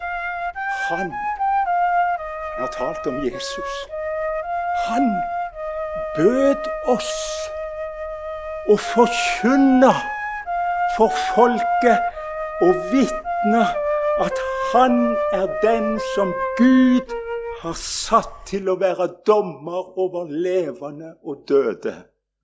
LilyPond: \new Staff \with { instrumentName = "flute" } { \time 4/4 \tempo 4 = 109 f''4 g''4 gis''8 g''8 f''4 | dis''2 cis''4 dis''4 | f''2 dis''2~ | dis''1 |
f''4 fis''4 gis''4 f''4 | fis''4 f''4 dis''2 | f''4 d''4 c''4 d''4 | dis''8 d''8 c''2 ais'4 | }